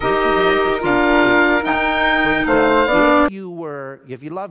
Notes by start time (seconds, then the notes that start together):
0.00 D#4 G4 A#4 D#5
0.80 D4 F4 F5
1.62 D#4 G5
2.46 A3 C5 F5
2.86 B3 D4 D5